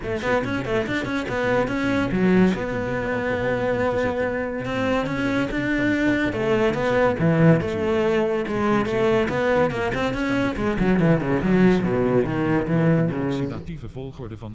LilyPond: \new Staff \with { instrumentName = "cello" } { \time 4/4 \tempo 4 = 142 a8 b8 cis'8 a8 d'8 cis'8 b4 | cis'4 fis4 b2~ | b2. c'4 | cis'4 d'2 a4 |
b4 e4 a2 | gis4 a4 b4 ais8 c'8 | cis'4 gis8 fis8 e8 cis8 fis4 | b,4 dis4 e4 cis4 | }